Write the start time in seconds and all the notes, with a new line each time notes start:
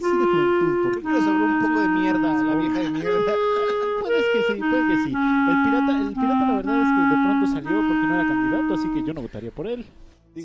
0.00 F4
1.01 D#4
3.01 G#4
4.05 A#4
4.57 D#4
5.10 C#4
6.12 C4
6.61 C#4
7.61 D#4